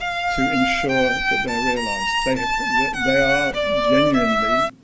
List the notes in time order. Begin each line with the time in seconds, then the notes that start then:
0.00 F5
0.88 G5
1.47 A5
1.76 A#5
2.36 A5
2.93 F#5
3.54 D5
4.14 E5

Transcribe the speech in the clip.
to ensure that they're realised. They have they are genuinely